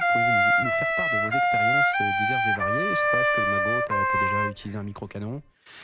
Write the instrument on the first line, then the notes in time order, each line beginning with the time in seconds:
trumpet
0.00 F5
0.64 E5
1.31 F5
1.93 G5
2.59 D5
3.89 C5